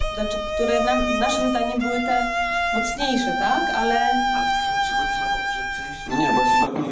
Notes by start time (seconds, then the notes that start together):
0.00 D#5
1.80 F5
2.97 G5
6.10 A5